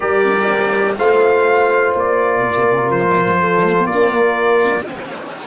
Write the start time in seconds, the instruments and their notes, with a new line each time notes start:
0.00 tuba G3, trombone G4, horn A#4, trumpet D5
0.96 tuba A3, trombone F4, horn C5, trumpet F5
1.94 tuba A#3, trumpet D5
2.43 horn A#4
2.90 tuba F3, trumpet C5
3.40 horn A4
3.86 tuba A#3, horn A#4, trumpet D5